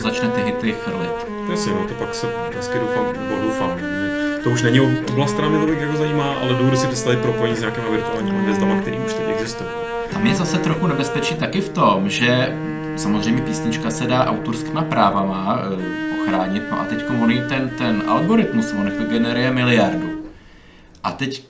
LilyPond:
\new Staff \with { instrumentName = "cello" } { \time 4/4 \tempo 4 = 95 b4 ais4 gis4 ais4 | b4 c'4 d'4 dis'4 | gis4 ais4 c'4 a4 | ais4 g4 a4 ais4 |
g8 dis8 ais4 dis2~ | dis1~ | dis4 dis'4 d'2 | dis'4 d'2 dis'4 | }